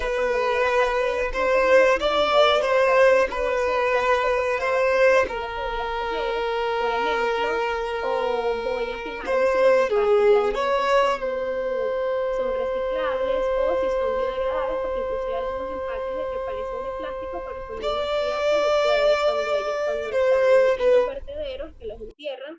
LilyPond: \new Staff \with { instrumentName = "violin" } { \time 4/4 \tempo 4 = 91 b'2 c''4 d''4 | c''4 b'2 c''4 | ais'1~ | ais'2 c''4 gis'4 |
cis''4 c''2.~ | c''1~ | c''2. d''4~ | d''2~ d''8 c''4 b'8 | }